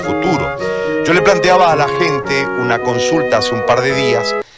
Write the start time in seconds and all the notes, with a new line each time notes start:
0.00 D#3 G#4 C#5 F5
0.30 C#3
0.59 F#3 A#4 D#5
0.84 D#3
1.12 G#3 G#4 C5
1.42 F#4
1.67 C#3 F4 G#4 C#5
2.22 F#3 C#4 F#4 A#4
2.75 B3 D#5
3.35 F#4 B4
3.61 A#3
3.87 G#3 G#4 E5